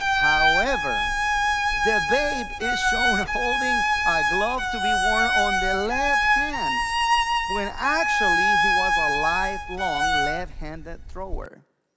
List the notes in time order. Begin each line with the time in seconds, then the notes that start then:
0.00 G5
0.66 G#5
2.60 F#5
3.27 G#5
4.57 F#5
5.89 G#5
6.52 A#5
7.83 G#5
9.77 F#5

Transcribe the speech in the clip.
However, the babe is shown holding a glove to be worn on the left hand, when actually he was a lifelong left handed thrower.